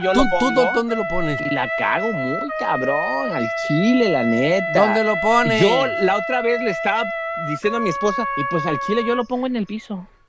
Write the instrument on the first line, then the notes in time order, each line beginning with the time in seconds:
trumpet
0.00 F#5
0.88 E5
2.48 D#5
3.31 E5
7.62 C#5